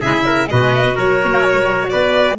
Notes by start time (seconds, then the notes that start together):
0.00 C#3 E4 G#4 E5
0.25 A#4
0.49 B2 F#4 B4 D#5
0.95 F#3 A#4 C#5
1.89 B3 B4 D5